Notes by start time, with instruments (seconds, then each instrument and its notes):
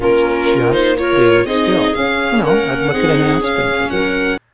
0.00 tuba A#3, viola C#4, clarinet F4, violin A#4
0.71 viola D#4, violin C5
0.97 viola F4, clarinet A#4, violin C#5
1.45 tuba C4, viola D#4, clarinet G#4, violin D#5
1.94 viola C#4, tuba C#4, violin F5
2.42 tuba A#3, clarinet A#4, violin F#5
2.91 tuba C4, viola D#4, clarinet G#4
3.41 tuba C#4, viola C#4, violin F5
3.90 tuba F#3, clarinet A#4, violin F#5